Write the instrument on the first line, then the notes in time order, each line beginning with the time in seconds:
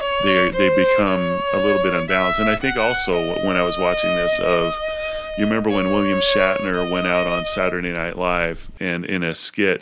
violin
0.00 C#5
0.52 C5
1.06 C#5
2.08 E5
2.61 F#5
3.12 D#5
5.69 C#5
6.74 D#5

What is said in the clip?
they they become a little bit unbalanced, and I think also when I was watching this of. You remember when William Shatner went out on Saturday Night Live and in a skit